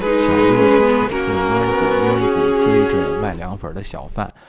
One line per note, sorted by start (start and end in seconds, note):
0.00 1.09 G#3
0.00 0.56 D#4
0.00 1.10 G#4
0.00 1.09 B4
0.56 0.80 C#4
0.80 1.07 B3
1.09 1.63 A#3
1.09 3.29 C#4
1.09 3.30 F#4
1.09 2.19 A#4
1.64 2.18 B3
2.19 3.28 C#4
2.19 3.29 G#4